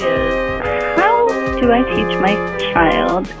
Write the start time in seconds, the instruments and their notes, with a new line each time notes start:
0.00 tuba C4, trombone G4, horn C5, trumpet D#5
0.59 tuba B3, trombone G#4, horn D5, trumpet F5
1.23 tuba C4, horn C5, trumpet D#5
1.29 trombone G4
1.59 trumpet D5
1.89 tuba F3, trombone G#4
2.51 tuba G3, trombone G4, horn B4
2.85 trombone F4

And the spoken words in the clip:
is How do I teach my child